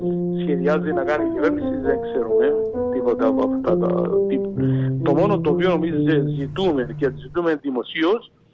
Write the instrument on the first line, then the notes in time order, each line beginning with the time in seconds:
tuba
0.00 F3
0.91 F4
1.17 E4
1.36 D4
1.61 C4
1.84 A#3
2.27 A3
2.73 B3
3.18 C4
3.66 F3
4.09 G3
4.56 C3
5.00 E3
5.46 F3
5.89 D3